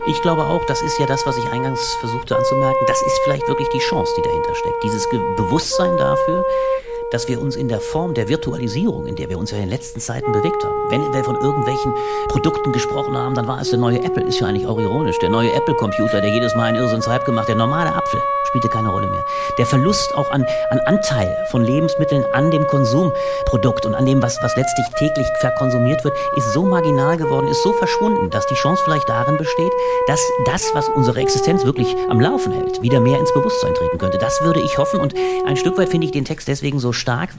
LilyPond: \new Staff \with { instrumentName = "saxophone" } { \time 4/4 \tempo 4 = 53 ais'2 c''4 ais'4~ | ais'4 c''4 ais'2~ | ais'4 gis'2. | fis'4 ais'4 dis''4 cis''4~ |
cis''2 dis''4 cis''4~ | cis''4. dis''16 f''16 dis''4 cis''8 b'8 | ais'4 cis''4 b'4 a'8 g'8 | fis'4 b'4 cis''4 fis'4 | }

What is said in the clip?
Ich glaube auch, das ist ja das, was ich eingangs versuchte anzumerken. Das ist vielleicht wirklich die Chance, die dahinter steckt. Dieses Bewusstsein dafür, dass wir uns in der Form der Virtualisierung, in der wir uns ja in den letzten Zeiten bewegt haben, wenn wir von irgendwelchen Produkten gesprochen haben, dann war es der neue Apple, ist ja eigentlich auch ironisch, der neue Apple-Computer, der jedes Mal einen Irrsinnshype gemacht, der normale Apfel spielte keine Rolle mehr. Der Verlust auch an, an Anteil von Lebensmitteln an dem Konsumprodukt und an dem, was, was letztlich täglich verkonsumiert wird, ist so marginal geworden, ist so verschwunden, dass die Chance vielleicht darin besteht, dass das, was unsere Existenz wirklich am Laufen hält, wieder mehr ins Bewusstsein treten könnte. Das würde ich hoffen und ein Stück weit finde ich den Text deswegen so stark,